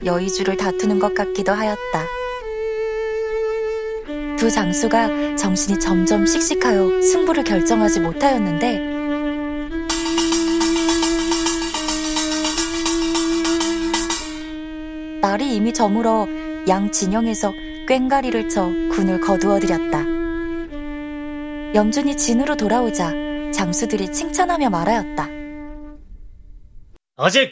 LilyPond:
\new Staff \with { instrumentName = "viola" } { \time 4/4 \tempo 4 = 74 fis'2 b'4 a'4~ | a'4 d'2 e'4 | fis'4 e'4 d'2 | e'2~ e'8 dis'4 e'8~ |
e'4. dis'2~ dis'8~ | dis'2~ dis'8 e'4.~ | e'4. d'2~ d'8~ | d'1 | }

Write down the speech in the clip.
여의주를 다투는 것 같기도 하였다. 두 장수가 정신이 점점 씩씩하여 승부를 결정하지 못하였는데 날이 이미 저물어 양 진영에서 꽹가리를 쳐 군을 거두어들였다. 염준이 진으로 돌아오자 장수들이 칭찬하며 말하였다. 어제